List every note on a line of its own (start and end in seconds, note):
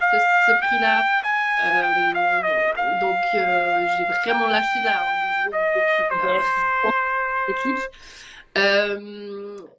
0.00 0.61 F5
0.61 1.22 G5
1.23 1.83 G#5
1.83 2.13 G5
2.14 2.42 F5
2.42 2.73 D#5
2.76 4.27 F5
4.27 5.50 G5
5.52 6.09 D#5
6.09 7.93 C5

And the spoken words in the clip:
ce, prix-là. Euh, donc euh, j'ai vraiment lâché là un gros gros truc là. Déclic. Euh,